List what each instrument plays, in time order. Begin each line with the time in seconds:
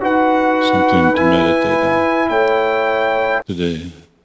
0.00 tuba D#4, trombone F#4, horn B4, trumpet F#5
1.15 trombone E4, tuba E4, trumpet G#5
2.29 tuba A3, horn C#5, trumpet G5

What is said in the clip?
Something to meditate on today.